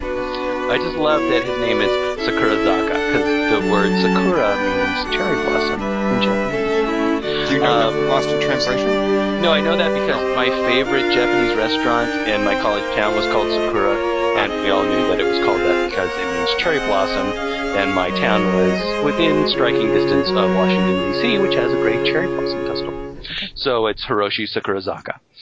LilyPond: <<
  \new Staff \with { instrumentName = "violin" } { \time 4/4 \tempo 4 = 83 b'4. cis''8 d''4 e''4 | fis''8 g''8 a''4 g''4 fis''4 | e''2 d''2~ | d''2 dis''4 f''4 |
g''2 f''8 dis''8 cis''4 | dis''4 f''4 fis''2 | f''4 dis''2 cis''4~ | cis''1 | }
  \new Staff \with { instrumentName = "violin" } { \time 4/4 fis'2 b'4 a'4~ | a'2 b'4 fis'4 | b'4 a'8 e'8 fis'2 | g'4 b'4 c''4 ais'4~ |
ais'4 c''2 ais'4 | gis'2 cis''4 dis''4~ | dis''8 cis''4. c''4 gis'4 | ais'4 gis'2. | }
  \new Staff \with { instrumentName = "viola" } { \time 4/4 d'4. e'8 fis'4 e'4 | d'4. cis'8 d'2~ | d'4 cis'4 a2 | d'4 g'2 f'4 |
dis'2 f'2 | dis'4 f'4 ais'4 gis'4~ | gis'4 ais'4 gis'8 fis'8 f'4 | fis'4 f'2. | }
  \new Staff \with { instrumentName = "cello" } { \time 4/4 b2. cis'4 | d'4 fis4 b4 a4 | g4 a4 d2 | g2 c'4 d'4 |
dis'8 d'8 c'8 ais8 a4 ais4 | c'4 cis'8 c'8 ais4 c'4 | cis'4 fis4 gis4 cis4 | fis4 cis2. | }
>>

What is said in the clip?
Yep. I just love that his name is Sakurazaka because the word sakura means cherry blossom in Japanese. Do you know Uh, that from Lost in Translation? No, I know that because Oh. my favorite Japanese restaurant in my college town was called Sakura, and we all knew that it was called that because it means cherry blossom, and my town was within striking distance of Washington D.C., which has a great cherry blossom festival. So it's Hiroshi Sakurazaka,